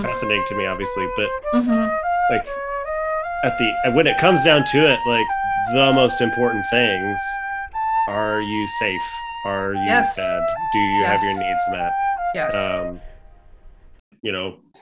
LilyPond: \new Staff \with { instrumentName = "flute" } { \time 4/4 \tempo 4 = 148 c''2 b'4 c''8 d''8 | dis''4 f''4 cis''4 dis''4 | f''2 g''4 gis''4 | ais''4 g''4 f''4 g''4~ |
g''2. a''4 | ais''1 | g''4 e''4 a''2 | f''4 g''4 f''8 dis''4. | }